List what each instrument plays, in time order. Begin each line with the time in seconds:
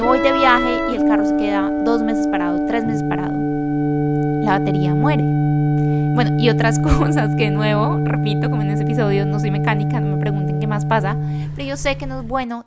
0.00 tuba C#4, saxophone E4 A4, oboe E5
0.93 saxophone D4, tuba D4, oboe F#5
2.85 tuba D3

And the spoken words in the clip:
voy de viaje y el carro se queda dos meses parado, tres meses parado, la batería muere. Bueno, y otras cosas que de nuevo, repito, como en ese episodio, no soy mecánica, no me pregunten qué más pasa, pero yo sé que no es bueno